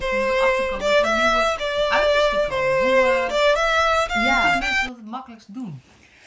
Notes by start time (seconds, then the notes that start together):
0.00 C5
0.80 D5
1.04 E5
1.59 D5
2.50 C5
3.29 D5
3.55 E5
4.08 F5
4.61 G5